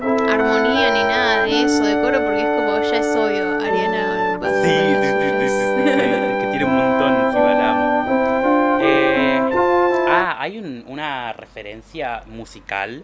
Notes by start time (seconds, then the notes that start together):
0.00 C4 E4 A4 E5
0.37 F#5
0.73 C#4 A#4 G5
1.12 A4
1.48 D4 F#5
3.64 F#3 A5
4.42 G3 B4 G5
6.59 C4 E4 C5
7.31 B3 D4 D5
8.06 C4 E4 C5
8.42 D4 F4
8.78 E4 G4
9.14 C4 E4
9.50 F4 A5
9.90 E4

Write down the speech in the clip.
armonía ni nada de eso, de coro, porque es como ya es obvio, Ariana va a Sí, sí, sí, sí, sí, sí. Es que tiene un montón encima, la amo. Eh, ah, hay un- una referencia musical